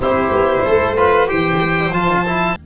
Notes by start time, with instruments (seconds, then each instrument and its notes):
0.01 tuba C4, trombone E4, viola G4, violin C5
0.31 tuba B3
0.65 tuba A3, viola A4
0.96 trombone F4, viola B4
1.27 tuba E3, trombone G4, viola C5, violin G5
1.93 tuba F3, trombone F4, violin A5
2.26 trombone E4